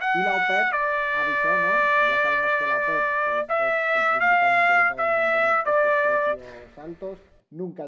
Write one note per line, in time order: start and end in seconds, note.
0.00 0.72 F#5
0.72 3.46 D5
3.48 4.20 E5
4.20 4.93 F5
4.97 5.65 E5
5.65 6.38 D5